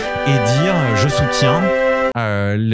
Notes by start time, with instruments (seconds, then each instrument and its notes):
0.00 cello B3 G4, violin D5, trumpet G5
0.54 cello C4, trumpet E5
0.82 violin C5
1.09 cello B3, trumpet D5, violin D5
1.58 cello C4, violin C5, trumpet E5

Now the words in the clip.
et dire euh, je soutiens euh,